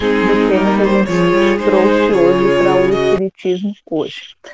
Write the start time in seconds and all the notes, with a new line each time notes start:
0.00 G#3 C4 D#4 G#4
0.52 G3 A#3 A#4
0.84 C5
1.05 F3 F4 G#4 C#5
1.32 G3
1.58 G#3 D#4 C5
2.11 C#3 F4 C#5
2.91 F#4 D#5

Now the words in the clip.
do tema que a gente trouxe hoje para o Espiritismo hoje.